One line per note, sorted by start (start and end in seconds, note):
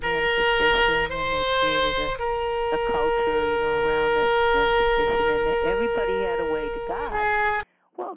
0.02 1.09 A#4
1.09 2.18 C5
2.18 7.09 A#4
7.11 7.63 G#4